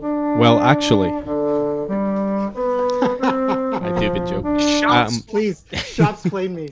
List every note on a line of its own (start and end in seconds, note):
0.00 1.25 D4
1.25 1.87 D3
1.87 2.50 G3
2.54 3.17 B3
3.18 3.80 C4
3.80 4.42 F3
4.42 5.05 D4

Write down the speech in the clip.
Well, actually, I do a joke. Shops, um, please, shops play me.